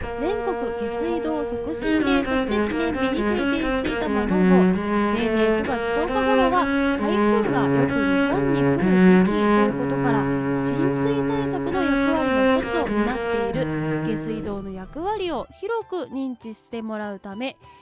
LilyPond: \new Staff \with { instrumentName = "cello" } { \time 4/4 \tempo 4 = 133 ais1 | dis'8 cis'8 c'8 gis8 ais8 c'8 gis8 cis'8 | c'8 ais8 gis8 fis4 gis4 a8~ | a8 ais4 c'4 cis'4 gis8~ |
gis8 cis4 cis'4 cis4 fis8~ | fis8 gis4 cis2~ cis8~ | cis2 cis'4 c'4 | ais8 gis8 ais4 dis2 | }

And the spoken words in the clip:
全国下水道促進デーとして記念日に制定していたものを 例年9月10日頃は台風がよく日本に来る時期ということから 浸水対策の役割の一つを担っている下水道の役割を広く認知してもらうため